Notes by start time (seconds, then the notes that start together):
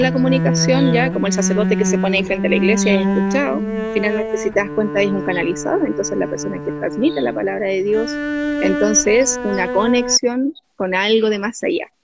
0.00 E3
1.11 F#3
2.29 G3
3.40 A3
4.53 D3
7.93 D4
9.05 B3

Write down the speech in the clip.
la comunicación, ya como el sacerdote que se pone ahí frente a la iglesia y escuchado. Mm. Finalmente, si te das cuenta, es un canalizador, entonces la persona que transmite la palabra de Dios, entonces una conexión con algo de más allá.